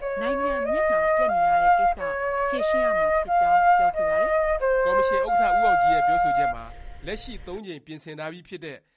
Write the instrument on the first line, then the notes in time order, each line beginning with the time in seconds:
flute
0.00 C#5
0.65 D#5
1.28 F5
1.98 C#5
2.58 D#5
3.26 F5
3.93 D#5
4.60 C5
5.26 F5